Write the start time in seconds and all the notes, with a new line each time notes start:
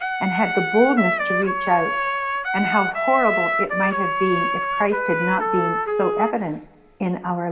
0.00 F#5
0.97 E5
1.18 D5
1.46 C#5
2.44 F#5
2.94 E5
3.69 D5
3.91 C#5
4.91 B4
5.39 A4
5.86 G#4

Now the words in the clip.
and had the boldness to reach out and how horrible it might have been if Christ had not been so evident in our